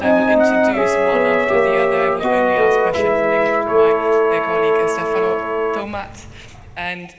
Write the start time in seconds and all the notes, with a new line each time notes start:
0.00 C4 D#4 D#5 G#5
0.38 F#5
0.73 C#4 G#4 C#5 E5
1.12 B3
1.47 A#3 G4
2.19 B3 F#4 B4 D#5
2.56 A3
2.93 G#3 E4 E5
3.65 A3 A4 C#5